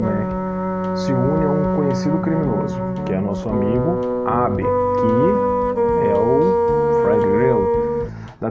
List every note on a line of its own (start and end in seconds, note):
0.00 3.46 F#3
3.47 4.60 B2
4.60 5.74 B3
5.74 8.05 A#3